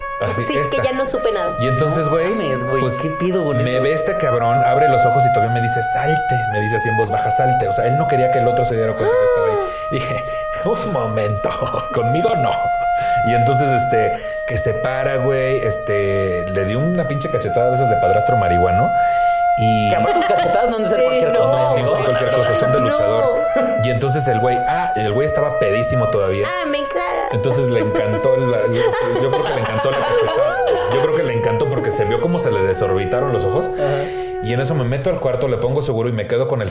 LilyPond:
\new Staff \with { instrumentName = "flute" } { \time 4/4 \tempo 4 = 55 cis''4 dis''4 cis''4 dis''4 | f''4 fis''4 gis''8 fis''8 f''4 | dis''2. f''4~ | f''4 dis''2. |
f''2. e''4 | dis''4 e''4 fis''4 dis''4 | cis''4 b'2 cis''4 | b'8 ais'8 gis'8 ais'8 fis'2 | }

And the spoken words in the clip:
Así, sí, esta. que ya no supe nada. Y entonces, No güey, güey, pues ¿qué pido me ve este cabrón, abre los ojos y todavía me dice, salte. Me dice así en voz baja, salte. O sea, él no quería que el otro se diera cuenta que estaba ahí. Y dije, un momento, conmigo no. Y entonces, este, que se para, güey, este, le dio una pinche cachetada de esas de padrastro marihuano. Y... Que aparte tus cachetadas no han de ser Sí, cualquier no. cosa. No, no son cualquier cosa, son de No. luchador. Y entonces el güey, ah, el güey estaba pedísimo todavía. Ah, me caga. Entonces le encantó, la- yo creo que le encantó la cachetada. Yo creo que le encantó porque se vio cómo se le desorbitaron los ojos. Y en eso me meto al cuarto, le pongo seguro y me quedo con el